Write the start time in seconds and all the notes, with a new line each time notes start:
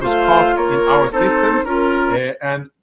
0.00 A3 F4 C5 F5
0.56 A#3 A#4 C#5
1.11 C4 D#4 A4 C5
1.64 C#4 F4 A#4